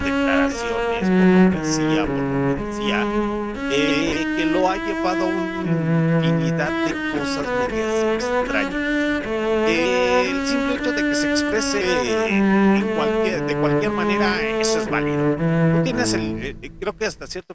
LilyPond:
\new Staff \with { instrumentName = "cello" } { \time 4/4 \tempo 4 = 117 cis'4 ais4 fis4 dis4 | cis4 gis2 cis'4 | dis'4 e'2 e4~ | e4 e'8 dis'8 cis'8 b8 a4 |
b8 cis'8 d'4 a4 b4 | cis'4 d'4. cis'8 b8 a8 | g4 a4 d4 gis4 | a4 d4 e4 a,4 | }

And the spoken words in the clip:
declaraciones, por lo que hacía, por lo que decía, eh, que lo ha llevado a una infinidad de cosas medias extrañas. Eh, el simple hecho de que se exprese en cualquier, de cualquier manera, eso es válido. Tú tienes el, eh, creo que hasta cierto